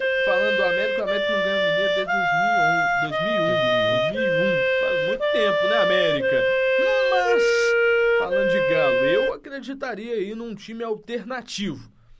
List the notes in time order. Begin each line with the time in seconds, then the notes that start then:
0.00 C5
1.05 D5
2.06 F5
3.10 D#5
4.14 C5
5.19 D5
6.20 C5
7.24 A#4
8.28 C5